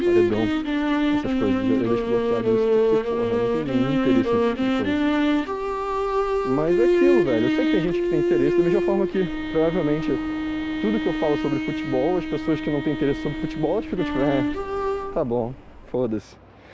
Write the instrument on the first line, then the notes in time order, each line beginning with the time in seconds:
viola
0.00 F4
0.34 D#4
0.64 D4
1.23 C4
1.85 A#3
2.44 A3
3.04 A#3
3.67 C4
4.24 A#3
4.56 C4
4.85 D4
5.46 G4
6.67 F4
7.26 D#4
7.89 F4
9.13 D#4
13.97 D4
14.55 G4